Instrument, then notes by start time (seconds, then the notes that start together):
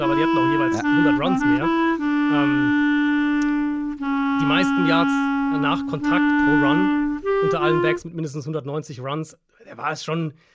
clarinet
0.00 E4
0.80 D4
1.21 C4
1.38 D4
1.60 E4
1.98 D4
3.98 C#4
5.99 D4
7.22 G4
7.57 F4